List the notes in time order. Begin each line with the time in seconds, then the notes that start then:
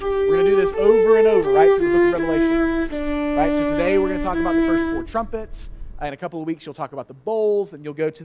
0.00 G4
0.73 A4
1.43 G4
1.79 F4
2.17 E4
2.89 D4
4.33 E4